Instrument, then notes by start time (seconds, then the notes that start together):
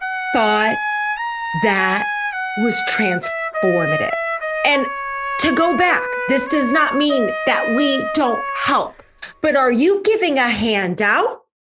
trumpet
0.00 F#5
0.58 G#5
1.16 A#5
1.76 G#5
2.32 F#5
3.22 E5
3.53 D#5
4.09 E5
4.40 D#5
4.71 C#5
5.87 B4
6.46 C#5
7.09 D#5
8.22 C#5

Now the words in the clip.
thought that was transformative. And to go back, this does not mean that we don't help, but are you giving a handout